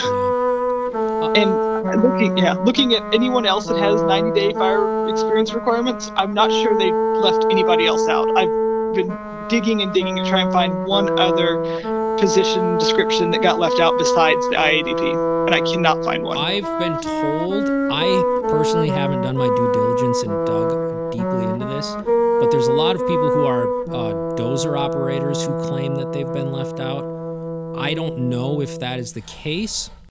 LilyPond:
\new Staff \with { instrumentName = "bassoon" } { \time 4/4 \tempo 4 = 66 b4 a4 fis4 gis4 | e4 a4 gis4 a4~ | a2 gis4 fis4 | e4 a2 b4 |
e2~ e16 e'8 dis'8 cis'8 b16~ | b16 a8 fis8 b4 e4 fis8 gis16~ | gis16 ais4 b4 e4.~ e16~ | e1 | }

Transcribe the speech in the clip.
Yeah. Uh, and looking yeah looking at anyone else that has 90 day fire experience requirements i'm not sure they left anybody else out. I've been digging and digging to try and find one other position description that got left out besides the iadp and i cannot find one. I've been told i personally haven't done my due diligence and dug deeply into this but there's a lot of people who are uh, dozer operators who claim that they've been left out. I don't know if that is the case